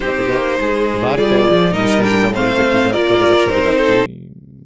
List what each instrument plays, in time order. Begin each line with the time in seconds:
0.00 cello C4, viola D#4, violin G4 C5
0.30 cello A#3
0.60 cello G#3, violin G#4
1.16 cello G3, viola F4, violin D5
1.49 cello F3
1.71 cello G3, viola D#4, violin A#4 D#5
2.02 viola D4, violin G5
2.33 cello A3, viola C4, violin C5 F5
2.90 cello A#3, viola F4, violin A#4 D5
3.49 cello C4, viola D#4, violin C5
3.78 violin A4